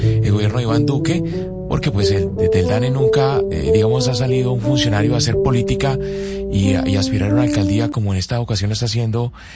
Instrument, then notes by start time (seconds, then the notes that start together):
tuba
0.00 A2
0.67 D3
0.98 E3
1.31 F#3
1.98 G3
2.36 A3
2.63 B3
2.97 A3
3.30 G3
3.64 A3
3.98 B3
4.26 G3
4.63 D4
4.94 D3
5.31 G3
6.63 C4
7.27 D4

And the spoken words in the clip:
el gobierno de Iván Duque porque pues el, del DANE nunca, eh, digamos, ha salido un funcionario a hacer política y, aspirar a una alcaldía como en esta ocasión lo está haciendo